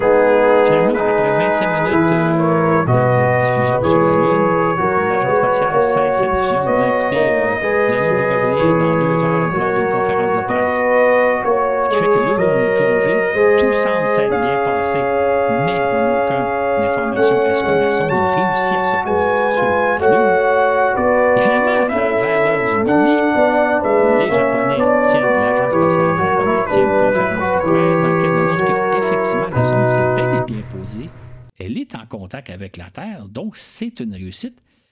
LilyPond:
<<
  \new Staff \with { instrumentName = "trumpet" } { \time 4/4 \tempo 4 = 63 gis'4 b'4. cis''8 dis''4 | cis''2. dis''4~ | dis''4 cis''2 dis''4 | cis''4 dis''2 f''4~ |
f''2 fis''4 a''4 | gis''4 fis''4 d''4 e''4 | fis''4 e''4 d''4 cis''4 | b'4 cis''2 b'4 | }
  \new Staff \with { instrumentName = "horn" } { \time 4/4 dis'4 gis'4. ais'8 b'4~ | b'4 ais'8 b'8 cis''2 | b'2 ais'4 b'4 | cis''2 c''4 cis''4~ |
cis''1 | b'4 cis''4 b'4 a'4~ | a'8 d''8 b'8 cis''4 b'4 ais'8 | b'2 ais'4 fis'4 | }
  \new Staff \with { instrumentName = "trombone" } { \time 4/4 b4 dis'4 e'4 fis'4 | gis'4 fis'2~ fis'8 dis'8 | gis'2 fis'2~ | fis'8 gis'8 ais'4 gis'2~ |
gis'2 cis'4 fis'4~ | fis'8 f'8 fis'2 e'4 | d'4. cis'8 d'8 fis'8 g'8 fis'16 e'16 | d'8 e'16 fis'16 g'4 fis'8 e'8 dis'4 | }
  \new Staff \with { instrumentName = "tuba" } { \time 4/4 gis2 e4 b,4 | e4 fis8 gis8 ais8 fis8 b8 ais8 | gis8 fis8 e4 fis4 b4 | ais8 gis8 fis4 gis4 cis'4~ |
cis'2 a8 gis8 fis4 | gis4 a4 b4 cis'4 | d'8 b8 gis8 ais8 b4 e8 fis8 | g8 fis8 e4 fis4 b,4 | }
>>